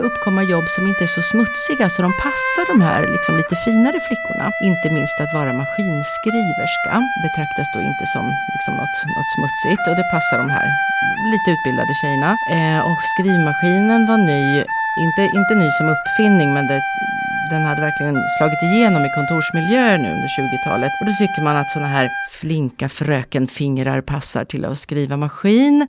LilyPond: \new Staff \with { instrumentName = "trumpet" } { \time 4/4 \tempo 4 = 86 d''2. c''4 | d''4 e''2.~ | e''4 f''4 g''2~ | g''4 a''4 f''4 g''4 |
a''2. g''4~ | g''4 a''4 f''4 g''4~ | g''2 f''2 | g''1 | }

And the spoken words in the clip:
uppkomma jobb som inte är så smutsiga, så de passar de här liksom lite finare flickorna inte minst att vara maskinskriverska betraktas då inte som liksom något, något smutsigt och det passar de här lite utbildade tjejerna. Eh, och skrivmaskinen var ny inte, inte ny som uppfinning, men det, den hade verkligen slagit igenom i kontorsmiljöer nu under 20-talet. Och då tycker man att sådana här flinka frökenfingrar passar till att skriva maskin.